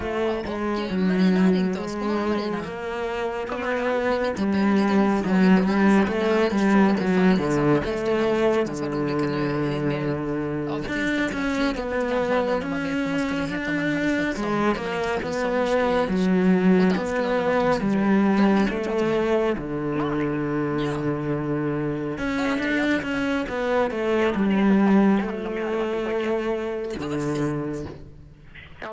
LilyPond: \new Staff \with { instrumentName = "cello" } { \time 4/4 \tempo 4 = 69 a8 gis8 fis4 gis4 ais4 | b4 g4 fis8 g8 a8 g8 | fis8 d8 a4 d2~ | d8 d'8 cis'8 b4 cis'4 d'8~ |
d'8 gis8 ais8 b4 fis4 b8~ | b8 g4 a4 d4.~ | d4. cis'8 d'8 cis'8 b8 a8 | g4 a2 d4 | }